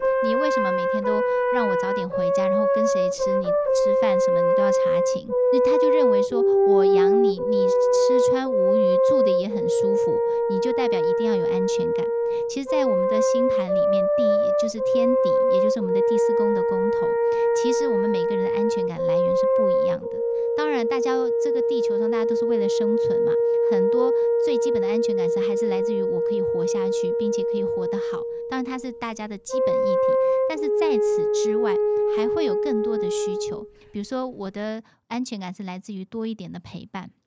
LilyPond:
\new Staff \with { instrumentName = "horn" } { \time 4/4 \tempo 4 = 57 c''4 b'4 cis''4 c''16 d''16 c''8~ | c''4 b'4 g'4 b'4 | c''4 ais'2. | c''4 d''4 c''4 ais'4~ |
ais'2 c''4 ais'4~ | ais'1~ | ais'1 | c''4 gis'2. | }